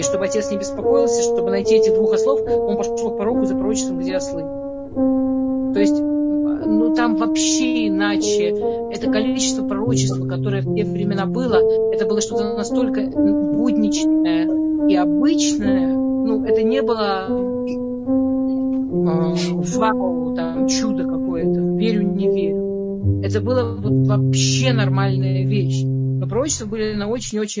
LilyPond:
\new Staff \with { instrumentName = "tuba" } { \time 4/4 \tempo 4 = 73 cis'4 ais4 a4 ais4 | c'4 cis'4 c'4 d'4 | dis'2 gis8 ais8 c'4 | c4 f4 a4 ais8 c'8 |
d'4 dis'4 d'4 c'4 | a4 b4 c'4 f4 | b4 c'4 f4 g4 | g,4 c2. | }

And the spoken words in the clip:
чтобы отец не беспокоился, чтобы найти этих двух ослов, он пошел к пророку за пророчеством, где ослы. То есть, ну там вообще иначе. Это количество пророчества, которое в те времена было, это было что-то настолько будничное и обычное. Ну, это не было э, вау, там чудо какое-то, верю, не верю. Это было вот вообще нормальная вещь. Но пророчества были на очень-очень